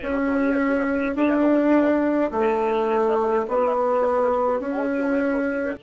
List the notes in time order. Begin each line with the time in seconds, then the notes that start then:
0.02 C#4
1.15 D4
2.31 A3
3.48 B3
4.59 C#4